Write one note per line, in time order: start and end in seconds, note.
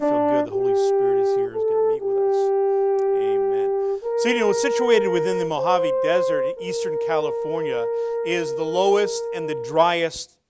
0.00 0.49 D4
0.50 1.51 G4
1.52 2.00 A4
2.00 4.02 G4
4.02 5.53 A#4
5.56 6.57 C5
6.57 9.95 A#4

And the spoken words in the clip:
feel good. The Holy Spirit is here, is going to meet with us. Amen. So, you know, situated within the Mojave Desert in eastern California is the lowest and the driest,